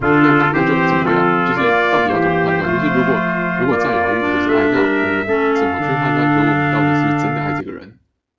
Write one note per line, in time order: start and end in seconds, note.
0.00 0.51 D3
0.00 0.53 D4
0.00 0.53 F4
0.00 0.54 A4
0.51 1.04 E3
0.51 1.58 C4
0.51 1.05 G4
0.51 1.06 C5
1.04 1.56 F3
1.04 2.11 F4
1.04 1.56 A4
1.56 2.63 A#3
1.56 2.11 A#3
1.56 2.08 D5
2.08 2.63 E3
2.08 2.62 G4
2.08 3.66 C5
2.62 3.67 F3
2.62 3.68 A3
2.62 4.73 F4
3.67 4.46 A#3
3.67 4.20 A#3
3.67 4.48 D5
4.20 5.25 D4
4.47 4.73 A3
4.47 5.53 E5
4.73 5.26 G3
4.73 5.26 A#4
5.26 5.78 A3
5.26 5.78 C#4
5.26 7.61 A4
5.54 7.61 F5
5.78 7.61 D3
5.78 7.61 D4